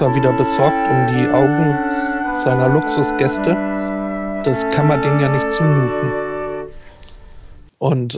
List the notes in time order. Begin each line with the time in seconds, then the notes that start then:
0.00 C#4 E4 A4 A5
0.58 G5
1.11 D4 F#5
1.67 C#4
2.23 B3 B4
2.80 A3
3.32 G3 E5
4.44 A3 C#4 A4
5.00 D5
5.56 D3 F#4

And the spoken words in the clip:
er wieder besorgt um die Augen seiner Luxusgäste. Das kann man denen ja nicht zumuten. Und